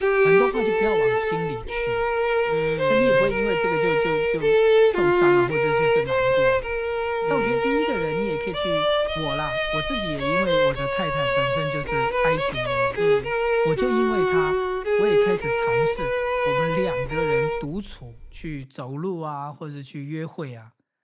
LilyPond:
\new Staff \with { instrumentName = "violin" } { \time 4/4 \tempo 4 = 109 g'4 a'2 ais'4~ | ais'4 c''4 ais'2 | a'4 f'4 ais'4 c''4 | ais'2.~ ais'8 d''8~ |
d''8 dis''2 cis''8 c''8 cis''8~ | cis''4. ais'8 b'8 cis''16 dis''16 cis''8 gis'8 | ais'4 fis'2 gis'4 | ais'4 b'2 ais'4 | }